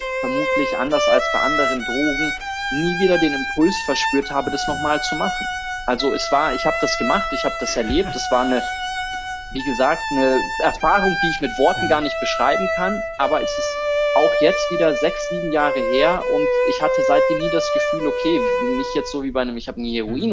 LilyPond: \new Staff \with { instrumentName = "violin" } { \time 4/4 \tempo 4 = 100 c''4. d''8 e''4 fis''4 | g''2 a''4 fis''4~ | fis''2 e''2~ | e''4 fis''2. |
a''2 g''4 fis''4 | e''2 d''2~ | d''2 c''4 b'4 | c''4 d''4 b'2 | }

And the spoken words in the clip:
vermutlich anders als bei anderen Drogen nie wieder den Impuls verspürt habe, das nochmal zu machen. Also es war, ich habe das gemacht, ich habe das erlebt, es war eine, wie gesagt, eine Erfahrung, die ich mit Worten ja. gar nicht beschreiben kann, aber es ist auch jetzt wieder sechs, sieben Jahre her und ich hatte seitdem nie das Gefühl, okay, nicht jetzt so wie bei einem, ich habe nie Heroin mhm.